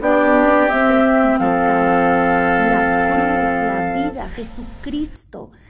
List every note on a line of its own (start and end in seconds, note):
0.00 0.69 B3
0.00 0.69 D4
0.00 1.40 G4
0.00 0.69 D5
0.69 4.14 C4
0.69 1.39 C4
0.69 1.38 E5
1.38 4.15 F3
1.38 4.16 A4
1.38 4.14 F5